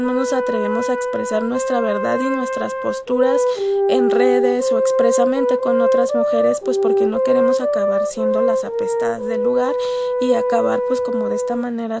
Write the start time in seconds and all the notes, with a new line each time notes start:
0.02 B4
1.52 C5
3.07 B4
3.55 G4
4.58 C5
5.34 B4
5.58 C5
6.08 D5
6.61 G4
7.12 C5
7.60 D5
8.15 C5
8.64 A#4
9.17 B4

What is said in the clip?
no nos atrevemos a expresar nuestra verdad y nuestras posturas en redes o expresamente con otras mujeres pues porque no queremos acabar siendo las apestadas del lugar y acabar pues como de esta manera